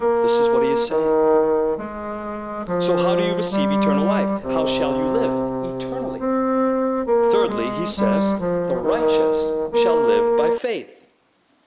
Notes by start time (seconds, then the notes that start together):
0.00 A#3
0.89 D#3
1.77 G#3
2.67 F3
3.51 G3
4.42 C3
6.18 C4
7.06 A#3
7.48 G#3
7.97 G3
8.39 F3
8.81 D#3
9.71 A#3